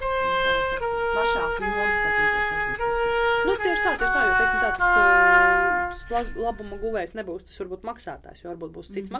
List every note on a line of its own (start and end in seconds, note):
0.00 0.80 C5
0.80 1.60 A#4
1.60 2.79 G#4
2.79 3.58 A#4
3.58 3.98 G#4
3.99 4.78 F#4
4.78 5.98 F4